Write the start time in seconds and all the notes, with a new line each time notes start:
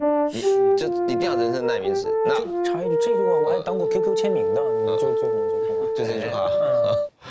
0.00 D4
0.41 G4
0.81 F4
1.60 A#4
1.83 G4
2.03 A4
2.44 F4
2.81 A#4
3.65 A4
6.30 D5